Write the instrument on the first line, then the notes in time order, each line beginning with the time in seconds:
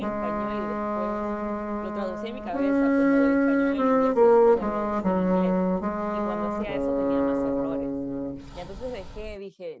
bassoon
0.00 G#3
2.52 C#4
3.76 C4
4.14 A#3
4.60 G#3
5.03 F#3
5.80 G#3
6.67 C#3